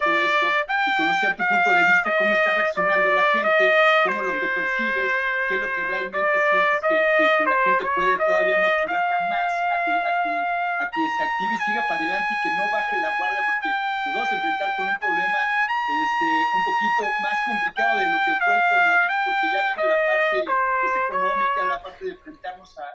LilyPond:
\new Staff \with { instrumentName = "trumpet" } { \time 4/4 \tempo 4 = 88 d''4 g''4 f''4 dis''4 | d''4 dis''4 c''2~ | c''4 d''4 dis''4 c''8 cis''8 | dis''4 f''2. |
ais''4 gis''2. | g''2 gis''4 ais''4~ | ais''4 gis''4 g''4 f''4 | g''4 dis''4 c''4 cis''4 | }